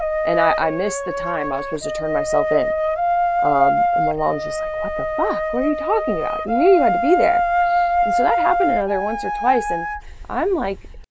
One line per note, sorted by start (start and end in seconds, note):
0.00 0.59 D#5
0.59 1.77 C#5
1.80 2.95 D#5
2.95 4.13 F5
4.16 6.47 D#5
6.47 8.82 F5
8.85 10.03 G#5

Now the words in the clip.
And I, I missed the time I was supposed to turn myself in. Um, and my mom's just like, what the fuck? What are you talking about? You knew you had to be there. And so that happened another once or twice. And I'm like,